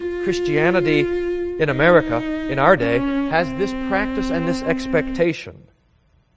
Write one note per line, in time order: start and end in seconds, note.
0.00 1.66 F4
1.66 2.78 D#4
2.78 3.34 C#4
3.36 5.25 C4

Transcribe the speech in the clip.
Christianity in America, in our day, has this practice and this expectation.